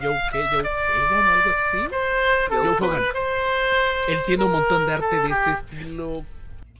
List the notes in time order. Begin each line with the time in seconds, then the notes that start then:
0.00 F5
0.32 E5
0.63 D5
1.91 C5
2.49 A4
2.82 B4
3.14 C5
4.38 A#4
5.00 A4
5.29 G4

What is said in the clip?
Joe, ¿qué? Joe Hagan o algo así. Joe, Joe Hogan. Él tiene un montón de arte de ese estilo.